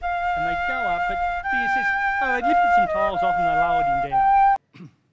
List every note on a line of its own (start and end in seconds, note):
0.01 1.43 F5
1.43 2.39 G5
2.40 2.86 F5
2.86 3.10 D#5
3.12 4.08 F5
4.10 4.56 G5